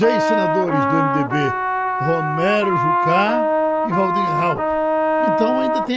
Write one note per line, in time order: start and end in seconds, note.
0.02 0.67 D#4
0.68 1.30 C#4
1.30 2.60 F#4
2.61 3.26 F4
3.26 3.90 D#4
3.90 4.55 F4
4.57 5.88 D#4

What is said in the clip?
ex-senadores do MDB Romero Jucá e Valdir Raup. Então ainda tem